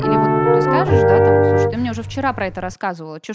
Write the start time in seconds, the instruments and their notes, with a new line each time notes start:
0.00 tuba D3, trombone A3, horn F#4, trumpet A4
0.42 trombone A#3
0.64 trombone C4
0.86 tuba G2, trombone A#3, horn D4, trumpet G4